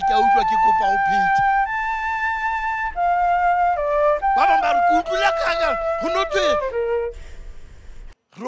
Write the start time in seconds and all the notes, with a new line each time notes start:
0.00 G5
0.40 A5
0.82 G5
1.65 A5
2.95 F5
3.76 D5
4.21 G5
4.60 F5
5.04 E5
6.29 D5
6.60 C5
6.71 A#4